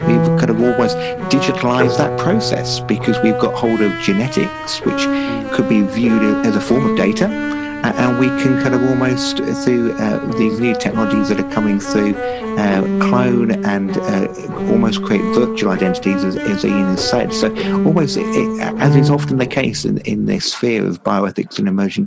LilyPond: \new Staff \with { instrumentName = "double bass" } { \time 4/4 \tempo 4 = 99 e4 b4 fis4 b,4~ | b,4 b4 e'4 dis'4 | cis'4 c'4 cis'4 a4 | d'4 cis'2.~ |
cis'4 a8 b8 cis'4 d'8 cis'8 | b8 a8 g2 fis4 | g4 a4 b8 cis'8 d'8 cis'8 | b8 a8 g4 a4 d4 | }